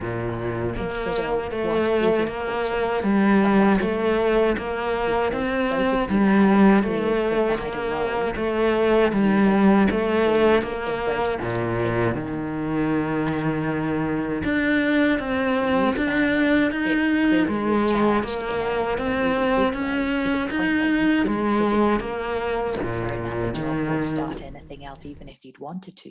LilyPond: \new Staff \with { instrumentName = "cello" } { \time 4/4 \tempo 4 = 79 ais,4 ais4 a4 ais4 | g4 a4 ais4 c'4 | g4 a4 ais4 a4 | g4 a4 ais4 ais,4 |
dis2. d'4 | c'4 d'4 dis'4 gis4 | ais4 c'4 cis'4 dis'4 | gis4 ais4 ais,4 dis4 | }